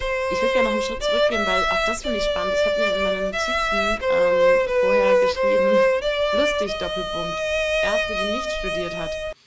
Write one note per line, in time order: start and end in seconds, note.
0.00 1.00 C5
1.00 1.31 D5
1.31 1.97 E5
2.03 3.32 D5
3.32 3.99 E5
4.00 4.67 C5
4.67 5.34 B4
5.35 6.01 C5
6.01 6.66 D5
6.66 9.33 D#5